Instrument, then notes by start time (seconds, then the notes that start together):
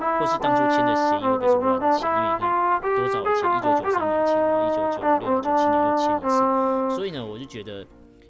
trombone
0.00 E4
0.42 D4
1.20 C4
1.40 B3
1.60 C4
1.80 D4
2.02 E4
2.41 F4
2.82 G4
3.25 G#4
3.43 F4
3.62 D4
3.83 G4
3.93 F4
4.00 D#4
5.01 D4
5.25 C4
5.43 D4
6.22 C4